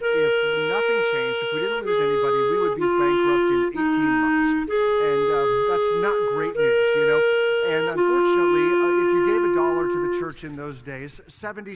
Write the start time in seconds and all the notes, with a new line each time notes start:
0.00 A#4
1.84 G#4
2.78 F4
3.72 D#4
4.67 G#4
6.55 A#4
7.94 F4